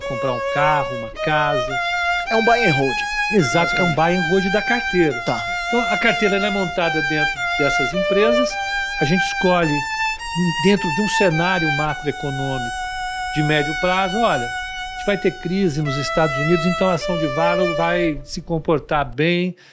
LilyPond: \new Staff \with { instrumentName = "violin" } { \time 4/4 \tempo 4 = 106 cis''2 dis''4 f''4 | g''4 gis''4 f''4 g''4~ | g''4 f''2. | g''4 f''4 d''4 g''4~ |
g''4 a''4 ais''4 a''4 | g''4 fis''2.~ | fis''1 | e''2 d''2 | }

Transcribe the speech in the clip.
comprar um carro, uma casa. É um buy and hold. Exato, é um buy and hold da carteira. Tá. Então, a carteira é montada dentro dessas empresas, a gente escolhe dentro de um cenário macroeconômico de médio prazo, olha, a gente vai ter crise nos Estados Unidos, então a ação de Valo vai se comportar bem